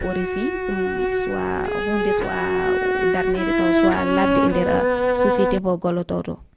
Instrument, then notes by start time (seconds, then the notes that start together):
cello
0.02 F#4
1.65 G#4
2.23 F#4
3.36 E4
3.94 C#4
4.50 B3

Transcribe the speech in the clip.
o resi ɗum soit hunde soit darnede taw soit labde e nder société mo gollototo